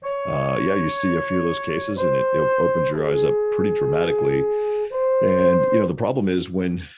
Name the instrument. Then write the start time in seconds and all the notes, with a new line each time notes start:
horn
0.02 C#5
1.96 C5
2.95 G#4
4.90 C5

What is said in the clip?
uh, yeah, you see a few of those cases and it, it opens your eyes up pretty dramatically and you know the problem is when